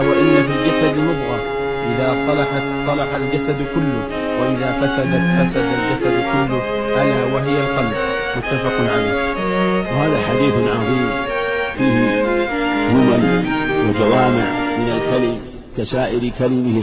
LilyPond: <<
  \new Staff \with { instrumentName = "violin" } { \time 4/4 \tempo 4 = 125 cis''4 dis''4 f''2~ | f''1~ | f''8 dis''4 f''8 fis''8 gis''4 fis''8~ | fis''8 f''4 dis''2 f''8~ |
f''8 fis''4 gis''8 fis''8 f''4 dis''8~ | dis''2~ dis''8 f''4 g''8~ | g''8 gis''4 f''4. dis''8 f''8 | g''4 f''2 dis''4 | }
  \new Staff \with { instrumentName = "violin" } { \time 4/4 gis'1~ | gis'1~ | gis'2.~ gis'8 ais'8~ | ais'8 gis'8 ais'8 c''2 cis''8~ |
cis''4. dis''4. cis''4~ | cis''8 c''2 cis''4.~ | cis''8 c''4. ais'4. gis'8 | ais'8 g'8 c''4 ais'2 | }
  \new Staff \with { instrumentName = "viola" } { \time 4/4 f'4 dis'4 cis'2~ | cis'1~ | cis'8 dis'4 cis'4. c'8 cis'8 | dis'8 f'8 g'8 gis'2~ gis'8~ |
gis'8 ais'4 gis'2 ais'8~ | ais'8 gis'2. ais'8~ | ais'8 dis'4 f'8 d'4 dis'4~ | dis'2 d'4 g'4 | }
  \new Staff \with { instrumentName = "cello" } { \time 4/4 cis'4 c'4 cis'4 cis4~ | cis2.~ cis8 cis'8~ | cis'8 c'4 cis'4 f4 ais8 | c'8 cis'4 gis2 cis'8~ |
cis'8 c'8 ais8 c'4 cis'4 fis8~ | fis8 gis2 cis'4 ais8~ | ais8 gis4. ais8 gis8 g8 f8 | dis4 gis4 ais4 dis4 | }
>>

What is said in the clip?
وإن في الجسد مضغة إذا صلحت صلح الجسد كله وإذا فسدت فسد الجسد كله ألا وهي القلب. متفق عليه. وهذا حديث عظيم فيه جمل وجوامع من الكلم كسائر كلمه